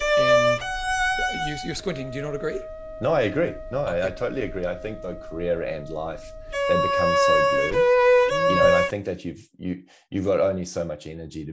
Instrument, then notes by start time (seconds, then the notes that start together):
violin
0.00 D5
0.60 F#5
1.77 D#5
6.52 C#5
7.72 B4
8.29 C#5